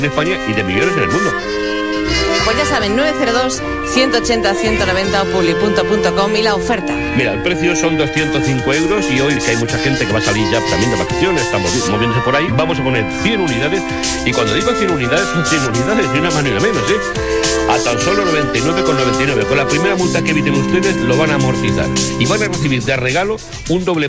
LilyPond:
<<
  \new Staff \with { instrumentName = "oboe" } { \time 4/4 \tempo 4 = 84 dis''4 d''4 c''4 d''4 | dis''4 d''4 c''2~ | c''4. gis''4 g''4.~ | g''16 gis''4~ gis''16 g''8 gis''8 ais''4 a''8~ |
a''8 ais''4 g''2~ g''8 | e''4 f''4 e''4 d''4 | c''4 d''4 e''4 d''4 | c''1 | }
  \new Staff \with { instrumentName = "viola" } { \time 4/4 c''4 b'4 c''4 b'4 | c''4 ais'2 a'4~ | a'4. ais'2~ ais'8~ | ais'2~ ais'8 c''4.~ |
c''8 d''4 c''2~ c''8~ | c''4 d''4 c''4 b'4 | a'4 g'2~ g'8 f'8 | e'1 | }
  \new Staff \with { instrumentName = "cello" } { \time 4/4 g'4. f'8 dis'4 g'4~ | g'4 f'2.~ | f'2~ f'8 dis'4.~ | dis'8 f'4 dis'8 f'8 g'4 f'8~ |
f'4. e'2~ e'8 | a'4 g'2~ g'8 f'8 | e'4 d'4 c'4 b4 | g1 | }
  \new Staff \with { instrumentName = "tuba" } { \time 4/4 c'4 g4 gis4 g4 | c'4 d'8 dis'8 f'4 f4~ | f4. d'4 dis'4.~ | dis'8 d'4 dis'4 e'4 f'8~ |
f'8 ais4 c'2~ c'8~ | c'4 b4 c'4 g4 | a4 b4 c'4 g4 | c1 | }
>>